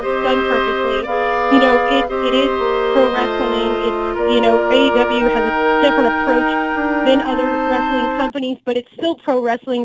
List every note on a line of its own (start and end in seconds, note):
0.00 1.06 C4
0.00 1.04 G4
0.00 1.02 C5
0.00 1.03 D#5
1.02 2.09 B3
1.02 2.08 G#4
1.02 2.06 D5
1.02 2.08 F5
2.08 2.58 C4
2.08 3.11 G4
2.08 4.14 C5
2.08 4.15 D#5
2.58 3.10 A#3
3.12 4.16 A3
3.12 5.19 F4
4.14 5.19 A#3
4.14 7.24 A#4
4.14 5.19 D5
5.19 6.21 D#3
5.19 8.29 D#4
5.19 7.26 G5
6.21 6.72 D#4
6.75 7.24 D4
7.24 8.28 C4
7.24 8.30 C5
7.24 8.30 A5